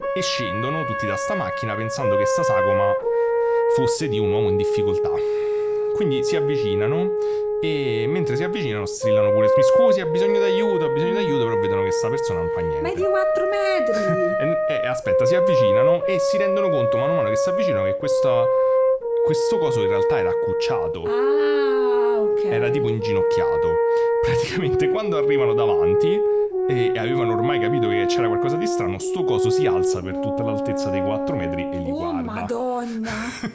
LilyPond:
\new Staff \with { instrumentName = "horn" } { \time 4/4 \tempo 4 = 60 cis''2 c''4 ais'4 | gis'1~ | gis'4 c''4 ais'2~ | ais'4 dis''2 c''4 |
cis''2 c''4 ais'4~ | ais'4 gis'2 ais'4~ | ais'8 fis'8 gis'4. fis'8 f'4~ | f'4 fis'4 cis'2 | }